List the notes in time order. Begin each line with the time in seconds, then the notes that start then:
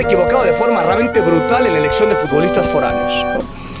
0.00 A#3 A#4 D5 F5
1.12 B3 A4 C5 F#5
1.70 A3
2.25 B3 G4 D5 G5
2.80 F#4